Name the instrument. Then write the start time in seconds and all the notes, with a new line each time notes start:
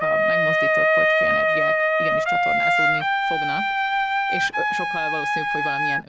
trumpet
0.00 D#5
2.25 F5
3.00 G5
4.52 G#5